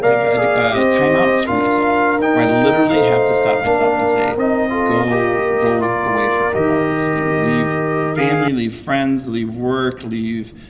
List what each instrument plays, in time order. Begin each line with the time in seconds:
0.00 tuba A#3, trombone A#4, horn D5, trumpet F5
0.37 trombone G#4
0.71 tuba C4, trombone G4, horn C5, trumpet D#5
1.45 tuba D4, trombone F4, horn A#4, trumpet F5
2.17 tuba D#4, trombone D#4, trumpet G5
2.89 tuba A3, horn C5, trumpet F5
3.64 tuba A#3, trombone D4, horn A#4
4.36 tuba C4, trombone D#4, trumpet D#5
4.69 trombone F4, horn A4
5.07 tuba A#3, trombone G4, horn A#4
5.80 trombone F4, trumpet D5
6.52 tuba D#3, trombone G4, trumpet D#5
8.16 trombone G#4, trumpet F5